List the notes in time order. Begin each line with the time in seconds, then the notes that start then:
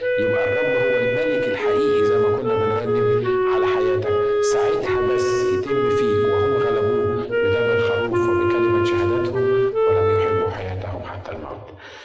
0.00 B4
1.58 G#4
2.41 A4
2.83 G#4
3.22 F#4
4.01 G#4
4.82 F#4
5.63 G#4
7.29 A#4
8.10 F4
9.32 G4
9.72 A4